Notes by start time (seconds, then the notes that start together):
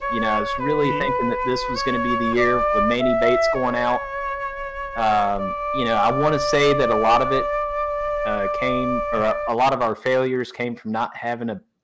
0.01 C#5
0.59 B4
1.75 C#5
2.36 D5
2.99 E5
3.54 C#5
5.37 D5